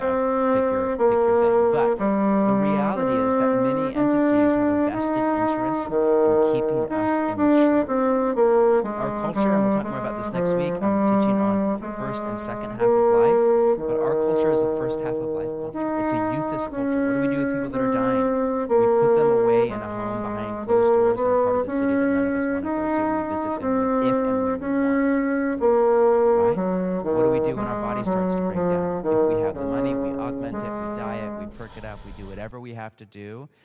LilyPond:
\new Staff \with { instrumentName = "bassoon" } { \time 4/4 \tempo 4 = 61 c'4 ais4 g4 c'4 | d'4 dis'4 dis4 dis'8 d'8 | c'8 ais8 gis8 g8 gis8 f8 g4 | gis4 ais4 dis2 |
dis'4 cis'4 c'4 ais4 | gis4 ais8 b8 cis'4 dis'4 | c'4 cis'4 ais4 fis8 dis8 | gis8 fis8 f8 dis8 cis4 gis4 | }